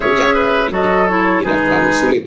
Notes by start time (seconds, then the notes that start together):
0.00 C#4 G#4 C#5 E5
0.34 B4
0.70 F#3 F#4 A4 D#5
1.07 E4 C#5
1.43 G#3 D#4 G#4 B4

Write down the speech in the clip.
ru'yat ya. Jadi tidak terlalu sulit